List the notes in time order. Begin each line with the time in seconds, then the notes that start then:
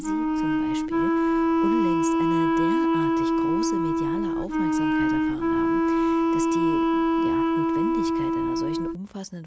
0.00 D#4
0.88 E4
4.47 D#4
5.37 E4